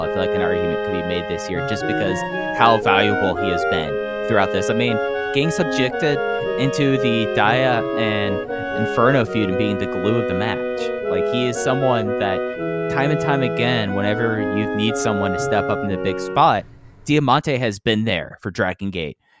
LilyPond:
<<
  \new Staff \with { instrumentName = "clarinet" } { \time 4/4 \tempo 4 = 117 dis''2. f''8 fis''8 | ais''8 gis''4 fis''4 f''4 dis''8~ | dis''4. f''8 fis''8 gis''4 fis''8 | f''8 dis''2 cis''4.~ |
cis''8 fis''4 e''8 dis''2~ | dis''4. e''4 fis''8 e''8 dis''8~ | dis''8 e''2~ e''8 fis''4 | gis''4 f''2 ais'4 | }
  \new Staff \with { instrumentName = "clarinet" } { \time 4/4 c''2. cis''4~ | cis''4 c''8 ais'4 gis'8 ais'8 c''8~ | c''4. cis''4 dis''4 cis''8~ | cis''4. c''4 gis'4.~ |
gis'8 cis''4. ais'8 b'4.~ | b'2~ b'8 cis''4 b'8~ | b'2.~ b'8 a'8 | gis'2. fis'4 | }
  \new Staff \with { instrumentName = "horn" } { \time 4/4 gis'2.~ gis'8 fis'8 | f'8 dis'4 cis'8 dis'8 f'8 g'8 gis'8~ | gis'2.~ gis'8 ais'8~ | ais'4. gis'8 fis'8 e'4. |
dis'8 cis'4 fis'2~ fis'8~ | fis'4. gis'4 fis'4.~ | fis'8 gis'2~ gis'8 dis'4~ | dis'4 cis'2. | }
  \new Staff \with { instrumentName = "tuba" } { \time 4/4 gis2. cis8 dis8 | f8 fis8 gis8 ais8 c'8 cis'4 gis8~ | gis4. cis'4. c'8 ais8 | gis8 fis4 gis4 cis4 cis'8 |
b8 ais8 gis8 ais8 fis8 b4.~ | b4 ais8 gis4 ais4 b8~ | b8 e2~ e8 b4 | c'4 cis'4 cis4 fis4 | }
>>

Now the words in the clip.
I feel like an argument could be made this year just because how valuable he has been throughout this. I mean, getting subjected into the Dia and Inferno feud and being the glue of the match. Like he is someone that time and time again, whenever you need someone to step up in the big spot, Diamante has been there for Dragon Gate